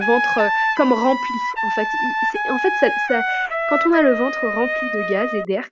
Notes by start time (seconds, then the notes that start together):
0.00 G#5
0.39 A5
0.76 B5
1.55 A5
2.33 G#5
3.08 F#5
3.49 E5
3.92 D#5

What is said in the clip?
ventre euh, comme rempli. En fait, en fait ça, quand on a le ventre rempli de gaz et d'air